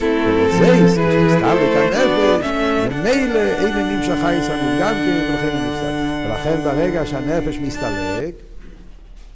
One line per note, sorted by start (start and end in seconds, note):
0.00 0.49 A3
0.00 0.96 C4
0.00 0.49 E4
0.00 0.95 A4
0.49 0.96 F3
0.49 0.96 A4
0.95 1.44 E3
0.95 1.92 E4
0.95 1.42 G#4
0.95 1.44 B4
1.42 1.92 A3
1.42 1.91 A4
1.42 1.94 C5
1.92 2.40 B3
1.92 2.41 D4
1.92 2.19 F#4
1.92 2.41 D5
2.19 2.42 G#4
2.41 2.91 A3
2.41 2.88 C#4
2.41 8.20 A4
2.41 2.89 E5
2.88 8.20 D4
2.88 3.89 D4
2.88 7.73 F#5
3.91 7.74 D3
7.73 8.20 D4
7.73 8.20 A5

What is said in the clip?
ולא זייס, כשמסתלק הנפש, ממילא אין נמשך חייס הגוף גם כן, ולכן הוא נפסד. ולכן ברגע שהנפש מסתלק,